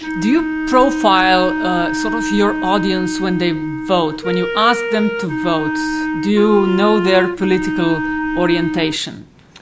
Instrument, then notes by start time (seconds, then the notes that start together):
clarinet
0.00 D#4
4.22 A#4
5.27 D#4
6.33 F4
7.37 D#4